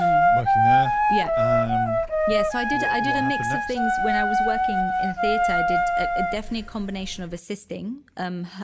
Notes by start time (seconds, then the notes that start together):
0.00 F5
0.44 G5
0.83 G#5
1.25 E5
1.66 F#5
1.85 E5
2.09 D#5
2.50 G#5
3.73 F#5
5.15 F5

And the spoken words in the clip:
working there. Yeah. Um, Yeah, so I did. What- I did a mix happened of things when I was working in theatre. I did a, a definitely a combination of assisting um,